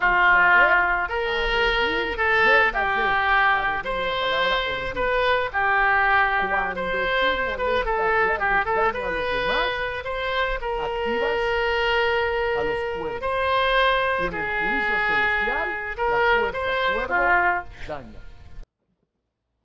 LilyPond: \new Staff \with { instrumentName = "oboe" } { \time 4/4 \tempo 4 = 109 f'2 ais'2 | a'4 g'2 c''4~ | c''4 b'4 g'2~ | g'16 c''4. b'8 a'4 g'8 a'16~ |
a'16 b'2 c''4 ais'8.~ | ais'1 | c''2 gis'2~ | gis'4 ais'4 c''4 f'4 | }